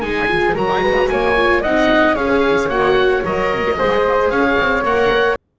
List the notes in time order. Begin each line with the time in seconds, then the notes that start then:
0.00 G#3 D#4 G#4 G#5
0.28 F4
0.53 F#3 F#4 A#4 A#5
0.82 G#3 B4
1.09 A#3 C#5 G#5
1.37 F4
1.61 C4 D#4 D#5 F#5
2.14 C#4 G#4 C#5 F5
2.68 A#3 F#4 F#5
3.24 F#3 A#4 D#5
3.76 G#3 G#4 C5
4.29 C#4 C#5 F5
4.59 C4
4.84 A#3 A#4 F#5